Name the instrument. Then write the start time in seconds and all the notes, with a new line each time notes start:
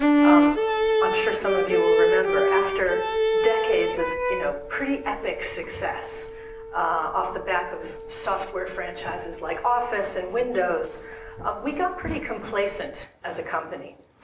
violin
0.00 D4
0.55 A4
1.43 G4
1.69 A4
2.24 G4
2.87 A4
3.96 B4
4.51 A4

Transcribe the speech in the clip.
Um, I'm sure some of you will remember, after decades of you know pretty epic success uh, off the back of software franchises like Office and Windows, uh, we got pretty complacent as a company,